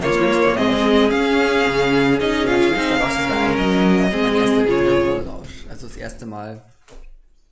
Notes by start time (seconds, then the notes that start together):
0.00 A#3 F4 C#5
0.56 G#3 C4 G#4 D#5
1.09 C#4 F5
1.67 C#3
2.20 C#4 D#4 D#5
2.46 F4 F5
2.74 C4 D#4
2.98 A#3 C#4 A#4
3.30 G#3
3.57 F#3 D#5
4.11 G#3 C4 G#4
4.65 C#3 F4 C#5